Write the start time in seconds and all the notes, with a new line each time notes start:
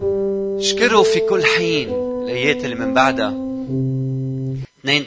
0.00 G3
0.91 A3
1.87 B3
2.78 C4
3.67 C3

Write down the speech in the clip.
اشكروا في كل حين. الآيات اللي من بعدها. اثنين